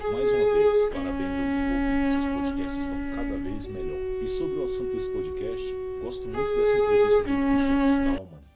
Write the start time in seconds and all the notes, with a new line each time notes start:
0.00 G#4
0.92 C#4
3.64 F#4
6.34 G#4
7.25 C#4